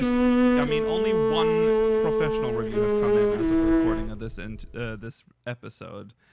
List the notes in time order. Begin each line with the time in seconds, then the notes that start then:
0.00 B3
0.68 A3
2.72 G#3
3.39 E3